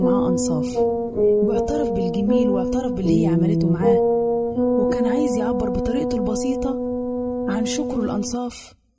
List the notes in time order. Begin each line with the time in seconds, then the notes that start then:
0.00 B3
0.74 A#3
1.15 G#3
1.53 A#3
2.27 B3
3.04 E3
3.81 A#3
4.55 B3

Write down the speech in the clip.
معاه أنصاف واعترف بالجميل واعترف باللي هي عملته معاه وكان عايز يعبر بطريقته البسيطة عن شكره الأنصاف